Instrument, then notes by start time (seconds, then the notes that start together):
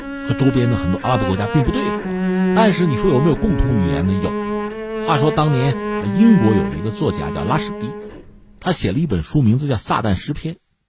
cello
0.00 C#4
1.01 C4
1.34 A#3
1.65 G#3
2.03 F#3
2.68 G#3
3.37 C#3
4.04 G#3
4.71 A3
5.38 A#3
5.72 G#3
6.04 G3
6.74 G#3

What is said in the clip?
和周边的很多阿拉伯国家并不对付啊。但是你说有没有共同语言呢？有。话说当年，呃，英国有一个作家叫拉什迪，他写了一本书，名字叫《撒旦诗篇》，